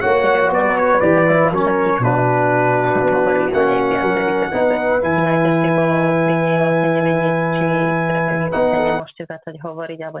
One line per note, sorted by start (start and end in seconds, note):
0.00 0.50 A#3
0.00 1.01 F#4
0.00 0.50 C#5
0.00 0.50 F#5
0.50 1.00 B3
0.50 1.50 B4
0.50 0.77 D5
0.77 1.00 C#5
1.00 1.51 E3
1.00 1.26 G4
1.00 1.50 D5
1.27 1.52 E4
1.50 1.99 F#3
1.50 2.01 C#4
1.50 2.00 A#4
1.50 2.03 C#5
1.99 2.99 B2
1.99 3.51 D4
1.99 4.00 F#4
1.99 3.53 B4
3.02 3.52 B3
3.53 4.01 A#3
3.53 4.52 C#4
3.53 5.02 F#5
4.00 4.51 F#3
4.00 4.50 A#4
4.52 5.02 B3
4.52 5.01 D#4
4.52 8.75 B4
5.01 8.52 E3
5.01 8.51 E4
5.01 8.51 G#5
8.51 9.00 B3
8.51 9.00 D#4
8.51 9.00 F#5
8.75 9.00 A4